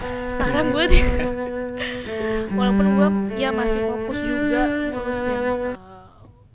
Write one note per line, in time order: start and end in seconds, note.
0.00 2.04 B3
2.06 2.47 A3
2.50 3.29 G3
3.29 4.11 A3
4.11 4.93 D4
4.93 5.75 B3